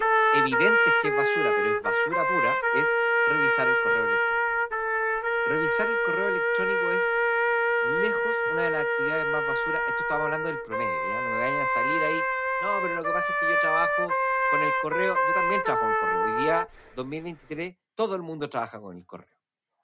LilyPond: \new Staff \with { instrumentName = "trumpet" } { \time 4/4 \tempo 4 = 115 a'4 ais'4 gis'4. ais'8 | c''4 ais'2.~ | ais'4 a'4 ais'2~ | ais'1~ |
ais'1~ | ais'8 c''2.~ c''8~ | c''4 d''2 c''4~ | c''8 b'8 c''4 a'2 | }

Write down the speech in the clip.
evidentes que es basura, pero es basura pura, es revisar el correo electrónico. Revisar el correo electrónico es lejos una de las actividades más basura. Esto estamos hablando del promedio, ¿ya? No me vayan a salir ahí. No, pero lo que pasa es que yo trabajo con el correo. Yo también trabajo con el correo. Hoy día, 2023, todo el mundo trabaja con el correo.